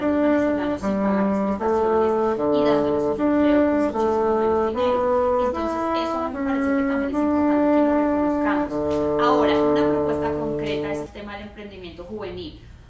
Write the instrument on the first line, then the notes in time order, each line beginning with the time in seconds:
bassoon
0.00 D4
0.81 G3
1.59 A3
2.36 D3
3.17 D4
3.93 A3
4.73 B3
5.52 E4
6.32 C#4
7.11 D4
8.68 D3